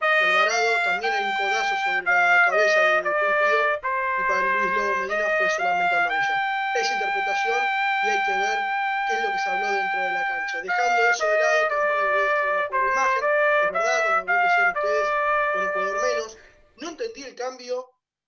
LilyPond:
\new Staff \with { instrumentName = "trumpet" } { \time 4/4 \tempo 4 = 118 dis''4 f''4 g''2 | f''4 dis''4 d''4. c''8~ | c''2 dis''4 f''4 | g''1~ |
g''1~ | g''4 f''4 dis''4 d''4~ | d''4 c''4 d''4 e''4 | f''4 d''2. | }